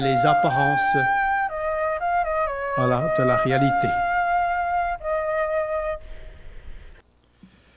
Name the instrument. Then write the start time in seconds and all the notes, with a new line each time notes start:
flute
0.00 F5
0.49 G5
1.49 D#5
1.99 F5
2.24 D#5
2.46 C#5
2.97 D#5
3.48 F5
5.00 D#5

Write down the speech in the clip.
les apparences de la réalité.